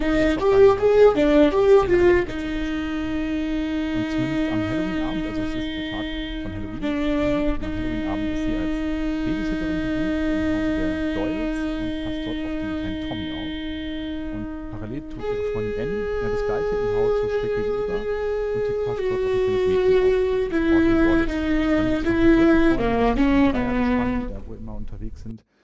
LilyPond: \new Staff \with { instrumentName = "viola" } { \time 4/4 \tempo 4 = 79 dis'8 g'8 gis'8 d'8 g'8 f'8 dis'4~ | dis'1~ | dis'4 d'4 dis'2~ | dis'1~ |
dis'1 | gis'1~ | gis'4 fis'2 e'4 | dis'4 e'4 ais8 cis'8 b4 | }